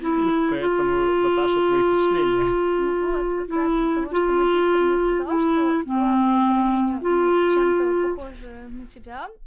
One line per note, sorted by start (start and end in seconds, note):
0.00 0.58 E4
0.59 3.48 F4
3.48 4.06 E4
4.11 5.25 F4
5.25 5.83 E4
5.85 7.01 C4
7.01 8.17 F4